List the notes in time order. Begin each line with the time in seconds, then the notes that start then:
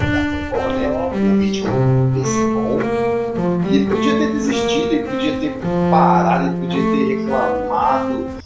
0.00 D4
0.55 C4
1.11 G3
1.69 C3
2.24 A3
2.82 A#3
3.36 F3
3.63 G3
3.93 A3
4.50 A#3
5.05 C4
5.63 F3
6.73 A3
7.29 B3
7.83 C4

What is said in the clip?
da, prova, né? Um ritmo, um pace bom. E ele podia ter desistido, ele podia ter parado, ele podia ter reclamado,